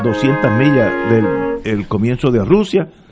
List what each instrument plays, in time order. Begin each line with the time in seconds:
0.00 bassoon G#3, clarinet D#4, oboe G#4, flute C5
0.77 bassoon C#4, clarinet F4, flute A#4
1.18 bassoon A#3, clarinet C#4, flute C5
1.37 flute C#5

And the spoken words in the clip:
200 millas del el comienzo de Rusia,